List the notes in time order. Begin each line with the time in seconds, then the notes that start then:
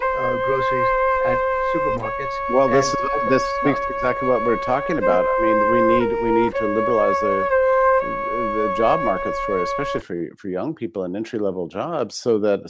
0.00 C5
2.00 C#5
5.00 C5
6.00 A#4
6.53 C#5
7.50 C5
8.00 C#5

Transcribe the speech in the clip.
uh, groceries at supermarkets. Well, this is this speaks to exactly what we're talking about. I mean, we need we need to liberalize the the job markets for especially for for young people and entry level jobs so that